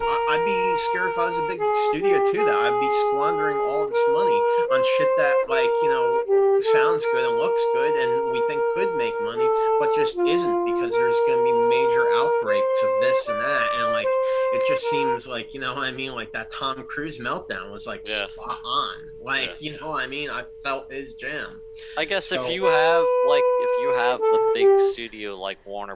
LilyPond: \new Staff \with { instrumentName = "saxophone" } { \time 4/4 \tempo 4 = 77 ais'2 gis'8 g'8 gis'4~ | gis'4 ais'4 c''4 ais'4 | g'8 a'8 ais'2. | a'4 f'4 ais'2 |
c''4 d''4 c''4 ais'8 a'8~ | a'1~ | a'1~ | a'4 b'2 a'8 g'8 | }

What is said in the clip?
I, I'd be scared if I was a big studio too. That I'd be squandering all this money on shit that, like, you know, sounds good and looks good, and we think could make money, but just isn't because there's going to be major outbreaks of this and that, and like, it just seems like, you know, what I mean, like that Tom Cruise meltdown was like Yeah. spot on. Like, Yeah. you know, what I mean, I felt his jam. I guess So- if you have like if you have the big studio like Warner